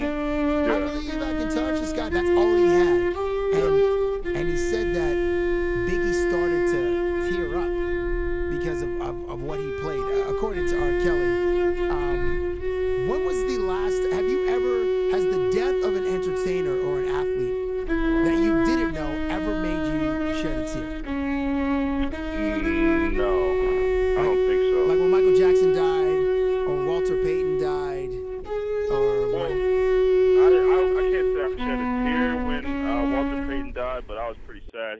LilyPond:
\new Staff \with { instrumentName = "viola" } { \time 4/4 \tempo 4 = 57 d'4 dis'4 f'4 g'4 | f'1~ | f'4 g'4 f'2 | fis'1~ |
fis'4 e'4 dis'2 | cis'4 dis'8 e'8 fis'2~ | fis'2. gis'4 | fis'2 b4 cis'4 | }